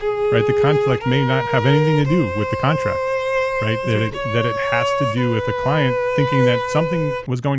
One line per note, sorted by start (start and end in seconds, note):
0.00 1.00 G#4
1.00 2.04 A#4
2.05 4.11 C5
4.13 5.16 C#5
5.16 7.23 B4